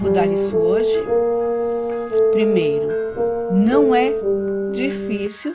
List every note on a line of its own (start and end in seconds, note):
0.01 0.51 G3
0.51 1.04 A3
1.06 2.10 A#3
2.10 3.15 A3
3.16 3.68 A#3
3.70 4.22 A3
4.22 5.27 G3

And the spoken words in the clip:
mudar isso hoje. Primeiro, não é difícil